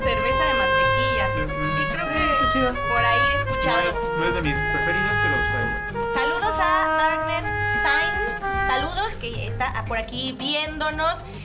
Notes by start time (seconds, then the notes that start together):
0.00 C5
1.47 C#5
1.97 D#5
2.74 C#5
3.45 C5
3.93 A#4
4.44 G#4
5.94 A#4
6.42 D#4
7.42 G#4
8.40 G4